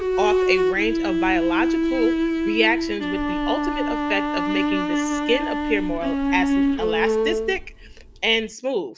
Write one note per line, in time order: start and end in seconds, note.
0.00 0.75 F#4
0.76 2.99 E4
2.99 5.99 D4
6.02 6.77 C#4
6.77 7.52 A3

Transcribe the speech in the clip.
off a range of biological reactions with the ultimate effect of making the skin appear more as elastic and smooth.